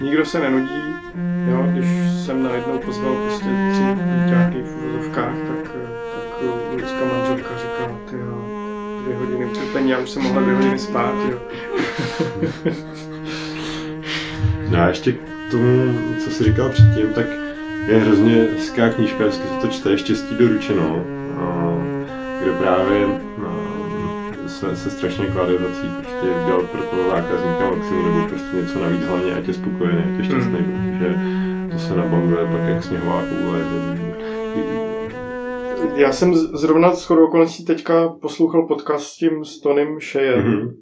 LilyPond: \new Staff \with { instrumentName = "cello" } { \time 4/4 \tempo 4 = 53 f'4 f4 ais8 gis8 g8 f8 | dis4 ais4 c'8 ais8 gis4~ | gis4 g8 gis8 ais4 dis4~ | dis4. dis'4 d'4 dis'8~ |
dis'8 c'4 cis'4 cis4 c'8~ | c'8 gis4 cis'4. b8 ais8 | b8 gis8 cis'4 fis2 | e4 cis'4 a4 b4 | }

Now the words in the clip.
Nikdo se nenudí, Jo, když jsem najednou pozval prostě tři ajťáky v úvozovkách, tak, tak lidská manželka říká, ty jo, dvě hodiny utrpení, já už jsem mohla dvě hodiny spát, jo. no a ještě k tomu, co jsi říkal předtím, tak je hrozně hezká knížka, hezky se to čte, Štěstí doručeno, kde právě se, se strašně klade za cíl prostě udělat pro toho zákazníka maximum, nebo prostě něco navíc, hlavně ať je spokojený, ať je šťastný, hmm. protože to se nabaluje pak jak sněhová koule. Že... Já jsem zrovna s chodou okolností teďka poslouchal podcast s tím s Tonym Shejem mm-hmm.